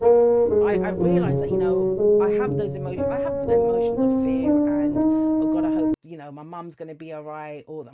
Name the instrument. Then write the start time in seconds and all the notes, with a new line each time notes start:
tuba
0.01 A#3
0.49 G#3
0.72 F#3
0.99 F3
1.24 C#3
1.50 F#3
1.97 G#3
2.47 C#3
2.97 C#4
3.47 A#3
3.96 C4
4.43 D4
4.95 D#4